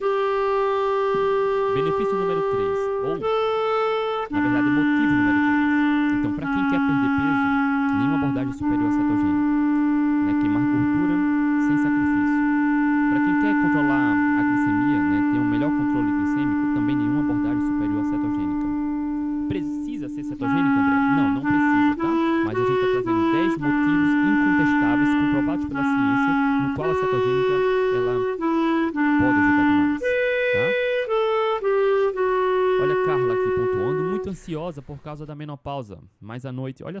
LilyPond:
\new Staff \with { instrumentName = "clarinet" } { \time 4/4 \tempo 4 = 56 g'2. a'4 | d'2 cis'2 | d'1~ | d'1~ |
d'2. cis'4 | d'8 e'8 fis'8 e'8 d'2 | cis'4 fis'4. e'8 d'4 | b'4 a'8 g'8 fis'2 | }